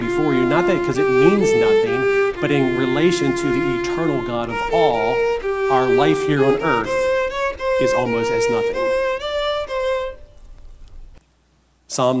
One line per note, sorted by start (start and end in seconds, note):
0.00 0.94 F4
0.94 1.40 G4
1.40 1.86 A4
1.86 2.33 G4
2.35 4.48 F4
4.48 4.70 A#4
4.70 4.93 A4
4.93 5.40 A#4
5.42 6.36 G4
6.36 6.59 G#4
6.59 6.83 A#4
6.85 7.30 C5
7.30 7.54 C#5
7.58 8.04 C5
8.04 8.73 A#4
8.73 9.19 C5
9.19 9.67 D5
9.67 10.14 C5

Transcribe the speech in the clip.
before you, not that because it means nothing, but in relation to the eternal God of all, our life here on earth is almost as nothing. Psalm